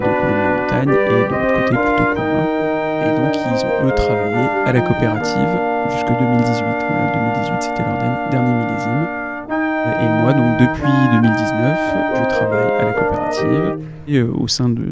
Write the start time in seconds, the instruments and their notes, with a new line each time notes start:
0.00 tuba B3, trombone D4, horn F#4, trumpet B4
0.86 tuba G3, trombone G4, horn B4, trumpet D5
1.30 tuba C4, horn C5, trumpet D#5
1.72 tuba D4, trombone F4, horn A#4, trumpet F5
2.15 trombone D#4, tuba D#4, trumpet G5
2.58 tuba D#3
3.01 tuba D#4
3.21 tuba D4
3.43 tuba C4, horn C5
3.67 tuba A#3
3.87 tuba G#3, trumpet F5
4.33 trombone D4, horn A#4
4.52 tuba G3
4.74 tuba F3, trombone D#4, trumpet G5
4.97 tuba D#3
5.14 tuba A#3, trombone D4, trumpet F5
9.47 tuba D#4, trombone D#4, trumpet G5
9.94 tuba D#3
10.79 tuba D4, trombone F4, trumpet G#5
11.21 tuba D#4, trombone D#4, trumpet G5
11.87 tuba D4
12.10 tuba C4, horn C5
12.33 tuba A#3
12.50 tuba G#3, trumpet F5
12.94 tuba A#3, trombone D4, horn A#4
13.13 trumpet D#5
13.36 tuba D#3, trombone G4